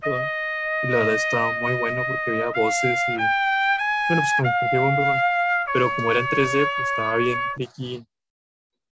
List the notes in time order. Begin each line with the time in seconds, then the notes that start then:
0.02 D#5
2.54 F5
3.18 G5
3.78 G#5
4.44 F5
5.67 C#5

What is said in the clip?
todo. Y la verdad estaba muy bueno porque había voces y. Bueno, pues como cualquier Bomberman. Pero como era en 3D, pues estaba bien tricky.